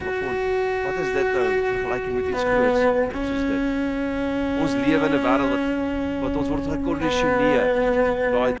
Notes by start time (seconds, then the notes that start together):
0.00 F#4
2.33 B3
3.13 C#4
7.01 B3